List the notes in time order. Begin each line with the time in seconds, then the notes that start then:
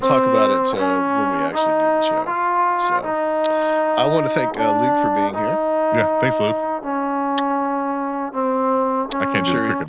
0.00 C4
0.77 C#4
1.52 D#4
2.26 F4
3.02 D#4
4.57 D4
5.34 D#4
6.82 C#4
8.32 C4
9.11 C#4